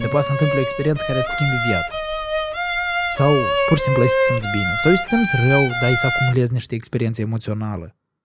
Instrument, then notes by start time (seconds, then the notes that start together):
violin
0.00 C#5
0.96 D#5
1.26 F5
1.90 D#5
2.53 F5
3.16 C#5
3.77 C5
4.42 F5
5.07 G5
5.69 F5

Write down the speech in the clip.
Te poate să întâmple o experiență care îți schimbi viața. Sau pur și simplu ai să te simți bine. Sau ai să te simți rău, dar ai să acumulezi niște experiențe emoționale.